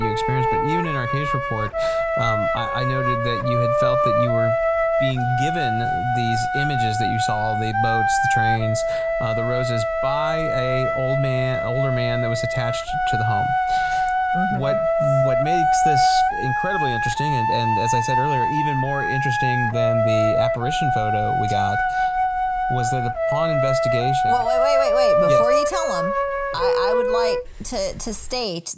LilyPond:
\new Staff \with { instrumentName = "flute" } { \time 4/4 \tempo 4 = 70 a'4 cis''4 e''4 cis''4 | d''4 e''4 fis''2~ | fis''4 g''4 e''2~ | e''2. fis''4~ |
fis''4 e''4 fis''4 gis''4 | a''2 gis''4 e''4 | fis''2. e''4 | fis''8 e''8 d''4 cis''4 b'4 | }